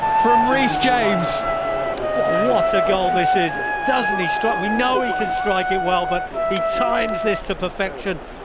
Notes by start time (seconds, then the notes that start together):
0.00 A5
0.50 G#5
0.71 F#5
0.97 E5
1.98 D#5
2.46 E5
2.98 F#5
3.46 G#5
4.92 F#5
6.32 E5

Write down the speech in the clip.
from Reece James. What a goal this is. Doesn't he strike? We know he can strike it well, but he times this to perfection.